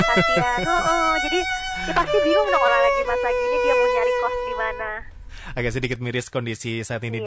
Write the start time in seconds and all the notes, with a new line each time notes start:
0.00 E5
0.41 F#5
2.06 D5
2.46 C#5
3.04 B4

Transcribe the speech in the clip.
Kasihan. oh, oh, jadi ya pasti bingung dong orang lagi masa gini dia mau nyari kos di mana. Agak sedikit miris kondisi saat ini iya.